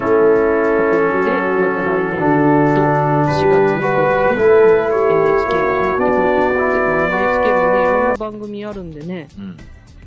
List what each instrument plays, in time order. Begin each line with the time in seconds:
0.00 tuba A3, trombone C#4, horn E4, trumpet A4
1.10 tuba F#3, horn F#4
2.18 tuba D3, trombone D4
3.26 tuba G3, horn G4, trumpet B4
3.81 trombone F#4, horn B4
4.35 tuba A3, trombone E4, horn A4
4.90 horn G4, trumpet C#5
5.45 tuba A#3, horn F#4
5.97 tuba B3, trombone D4, trumpet D5
6.57 trombone E4
7.08 trombone F#4, horn B4